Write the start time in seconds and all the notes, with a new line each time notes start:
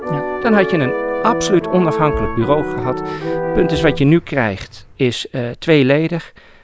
0.00 B3 D4 F#4 D5
0.40 A3 C#4
0.79 G#3 B3 E4
1.21 E3
1.59 A3 C#5
2.39 D#3 F#3 F#4 B4
2.82 A4
3.19 E3 B3 E4 G4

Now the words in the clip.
Ja. Dan had je een absoluut onafhankelijk bureau gehad punt is wat je nu krijgt, is uh, tweeledig.